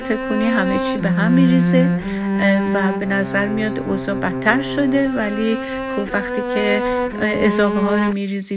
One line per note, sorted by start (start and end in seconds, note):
0.00 0.99 C4
0.99 2.01 F3
2.02 3.02 G3
3.02 5.04 C3
5.04 6.06 C4
6.08 7.10 B3
7.10 8.12 G#3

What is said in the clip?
تکونی همه چی به هم میریزه و به نظر میاد اوضاع بدتر شده ولی خب وقتی که اضافه ها رو میریزی